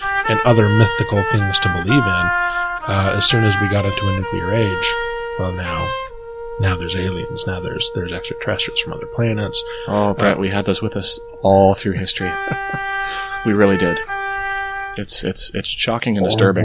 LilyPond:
\new Staff \with { instrumentName = "oboe" } { \time 4/4 \tempo 4 = 128 g'8 a'8 ais'4. a'8 g'4 | f'2 dis'8 f'8 g'4 | c''4 ais'2. | c''4 ais'2.~ |
ais'1~ | ais'1~ | ais'2 g'2~ | g'4 a'4 g'2 | }